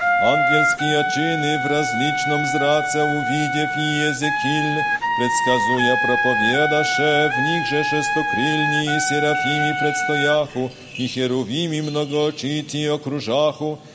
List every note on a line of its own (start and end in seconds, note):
0.00 0.77 F5
0.78 4.21 F#5
4.21 4.98 G#5
5.00 5.77 A#5
5.77 6.53 G#5
6.53 7.30 F#5
7.30 8.84 G#5
8.86 10.40 F#5